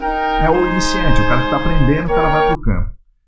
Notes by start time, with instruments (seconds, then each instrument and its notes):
0.00 clarinet D#4, bassoon D#4, oboe A#4, flute G5
0.52 bassoon G#3, oboe C5, flute G#5
2.06 bassoon A#3, clarinet A#4, oboe C#5, flute G5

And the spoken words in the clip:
é o iniciante, o cara que está aprendendo, o cara vai para o campo.